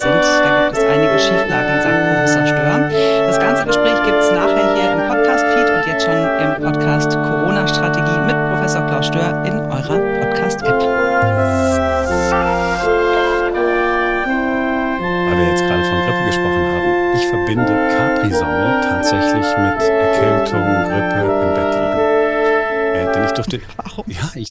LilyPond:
<<
  \new Staff \with { instrumentName = "clarinet" } { \time 4/4 \tempo 4 = 82 d''4 e''4 fis''2 | e''4 d''4 e''8 f''16 g''16 f''4 | e''4 d''2.~ | d''2~ d''8 f''4 e''8~ |
e''8 f''2 g''4.~ | g''8 a''2.~ a''8 | f''4 g''4. f''8 e''4 | f''8 g''8 e''2. | }
  \new Staff \with { instrumentName = "oboe" } { \time 4/4 fis'4 a'2.~ | a'8 g'8 f'4 ais'4 a'4~ | a'8 g'8 fis'2.~ | fis'4. g'4 f'4. |
g'8 a'8 ais'8 c''4 d''4 c''8~ | c''1 | a'4 ais'4 a'2~ | a'4 ais'4 a'4. g'8 | }
  \new Staff \with { instrumentName = "horn" } { \time 4/4 d'4 cis'4 d'2 | cis'4 d'2. | cis'4 a2.~ | a4. ais4 c'4.~ |
c'4. f'2 e'8~ | e'8 f'2.~ f'8 | c'4 d'2 cis'4 | d'2. cis'4 | }
  \new Staff \with { instrumentName = "tuba" } { \time 4/4 b4 a8 g8 fis8 e8 d4 | a4 ais8 a8 g4 a4~ | a4 d2.~ | d4. g4 a8 ais8 c'8~ |
c'8 f4 a4 ais4 c'8~ | c'8 f2~ f8 f'4 | dis'4 ais8 c'8 d'4 a8 g8 | f4 g4 a2 | }
>>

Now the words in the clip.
sind. Da gibt es einige Schieflagen, sagt Professor Stör. Das ganze Gespräch gibt's nachher hier im Podcast-Feed und jetzt schon im Podcast Corona-Strategie mit Professor Klaus Stör in eurer Podcast-App. Weil wir jetzt gerade von Grippe gesprochen haben. Ich verbinde Capri-Sonne tatsächlich mit Erkältung, Grippe im Bett liegen. Äh, denn ich durfte, Warum? ja, ich